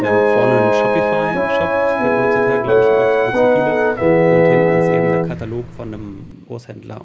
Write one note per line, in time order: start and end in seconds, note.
0.00 1.33 G#3
0.00 1.35 D#4
0.00 1.32 C5
0.00 2.67 G#5
1.32 1.99 C#4
1.32 3.33 E4
1.32 1.98 C#5
1.99 2.65 B3
1.99 2.64 G#4
2.64 3.32 A3
2.64 3.30 C#5
2.64 3.96 F#5
3.32 3.98 B3
3.32 3.96 D#4
3.32 3.65 B4
3.66 3.98 A4
3.96 5.32 E3
3.96 5.28 B3
3.96 5.31 G#4
3.96 5.28 E5